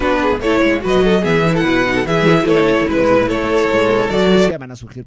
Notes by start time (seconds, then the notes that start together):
0.00 B3 D4 F#4 B4
0.21 G#4
0.40 A3 E4 A4 C#5
0.60 G#3 C#5
0.80 F#3 F#4 B4
0.86 D#5
1.04 A4
1.21 E3 B3 G#4 E5
1.46 E4
1.53 A4 F#5
1.63 B2 B4
1.86 D#4
1.94 A4
2.05 E3 E4 G#4 E5
2.44 A3 A4 C#5
2.87 G#3 B4
3.27 A3 A4 C#5
3.71 G#3
4.09 F#3 F#4 D5